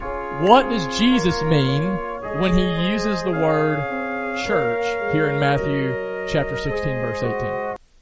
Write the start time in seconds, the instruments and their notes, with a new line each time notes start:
0.00 tuba C#4, trombone F4, horn G#4, trumpet C#5
0.58 tuba C4
1.09 tuba A#3, horn A#4
1.65 horn C#5
2.22 tuba G#3, trombone G#4, trumpet D#5
2.76 horn C5
3.32 tuba C#4, horn C#5, trumpet F5
3.89 tuba C4
4.45 tuba A#3, trombone A#4
4.99 tuba G#3
5.53 tuba F#3, trumpet D#5
6.65 tuba G#3, trombone G#4, horn C5
7.23 trombone F#4